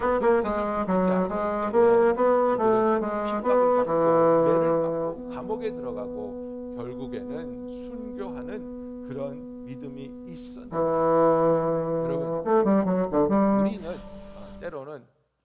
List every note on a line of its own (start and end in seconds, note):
0.00 0.20 B3
0.21 0.43 A#3
0.43 0.86 G#3
0.86 1.29 F#3
1.29 1.71 G#3
1.71 2.14 A#3
2.15 2.57 B3
2.57 3.00 A3
3.00 3.42 G#3
3.42 3.85 B3
3.86 5.13 E3
5.13 10.70 B3
10.71 12.43 E3
12.44 12.64 A3
12.64 12.84 G3
12.84 13.06 F#3
13.11 13.28 D3
13.28 13.71 G3